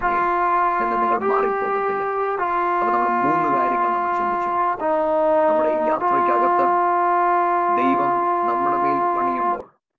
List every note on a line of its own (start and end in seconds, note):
0.01 1.21 F4
1.21 2.38 G4
2.38 4.78 F4
4.80 5.99 D#4
5.99 9.59 F4